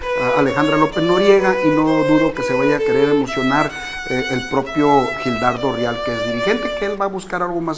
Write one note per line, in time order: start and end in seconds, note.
0.01 0.45 B4
0.45 0.92 C#5
0.92 1.38 D5
1.38 1.84 B4
1.85 2.32 C5
2.35 2.77 B4
2.77 3.24 A4
3.27 3.69 E5
3.69 4.62 F#5
4.66 5.57 E5
5.57 6.96 D5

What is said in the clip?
a Alejandra López Noriega y no dudo que se vaya a querer emocionar eh, el propio Gildardo Rial, que es dirigente, que él va a buscar algo más